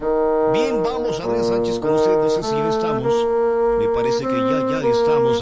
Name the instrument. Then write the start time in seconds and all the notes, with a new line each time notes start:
bassoon
0.00 D#3
1.22 A#2
1.81 D#3
2.41 A3
3.02 A#3
4.21 C4
4.81 A#3